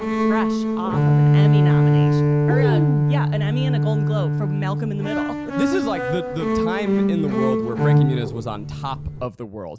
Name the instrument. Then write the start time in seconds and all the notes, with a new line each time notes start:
double bass
0.00 A3
0.92 D3
5.04 D4
5.48 C#4
5.93 B3
6.41 A3
6.84 G3
7.31 A3
7.78 D3